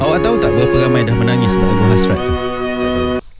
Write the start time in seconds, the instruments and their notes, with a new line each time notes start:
0.00 cello C#3, viola F4, violin G#4 C#5
1.06 cello F#3, viola C#4, violin F#4 A#4
2.15 cello B2, viola B3, violin D#5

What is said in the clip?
Awak tahu tak berapa ramai dah menangis sebab lagu Hasrat tu? Tak tahu.